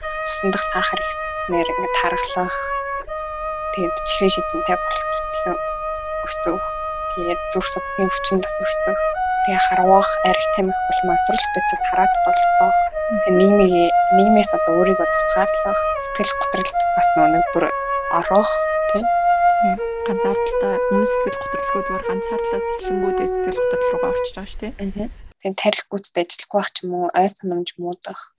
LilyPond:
\new Staff \with { instrumentName = "flute" } { \time 4/4 \tempo 4 = 79 dis''2 b'4 cis''4 | dis''1~ | dis''2 cis''4 dis''4 | fis''4 dis''4 fis''4 gis''8 fis''8 |
f''4 dis''4 f''4 dis''4~ | dis''4 cis''4 f''4 cis''4 | dis''4 f''4 ais'4 b'4 | cis''4 ais'4 fis'4 b'4 | }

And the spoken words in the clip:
цусндах сахар ихснээр ингээд тархлах тэгээд чихрийн шижинтэй болох эрсдэл өсөх тэгээд зүрх судасны өвчин бас өсөх тэгээ харвах арх тамхи бол мансруулах процесс хараат болгох тэгээ нийгмийн нийгмээс одоо өөрийгөө тусгаарлах сэтгэл готролд бас нэг бүр орох тий. Тийм ганцаардалтай өмнө сэтгэл готролгүй зүгээр ганцаардлаас эхлэнгүүдээ сэтгэл готрол руугаа орчиж байгаа шүү. Аа. Тэгээд тарих гүйцэд ажиллахгүй байх ч юм уу, ой санамж муудах,